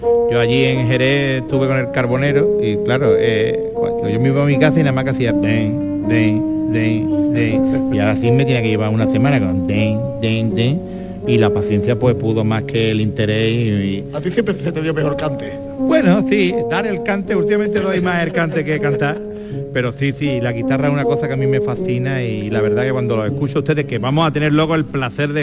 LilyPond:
\new Staff \with { instrumentName = "tuba" } { \time 4/4 \tempo 4 = 80 ais4 dis'4 cis'4 gis4 | a4 ais4 c'4 d'4 | dis'4. d'8 c'4 ais4 | c'4 cis'4 fis4 gis4 |
cis1 | cis'4 c'4 ais4 gis4 | fis4 gis4 cis4 cis'8 c'8 | ais8 gis8 fis4 gis4 cis4 | }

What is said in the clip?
yo allí en Jerez estuve con el carbonero y claro, eh, yo me iba a mi casa y nada más que hacía den, den, den, den. Y ahora sí me tiene que llevar una semana con den, den, den. Y la paciencia pues pudo más que el interés y- y, A ti siempre se te dio mejor cante. bueno, sí, dar el cante, últimamente doy más el cante que cantar, pero sí, sí, la guitarra es una cosa que a mí me fascina y la verdad que cuando lo escucho a ustedes, que vamos a tener luego el placer de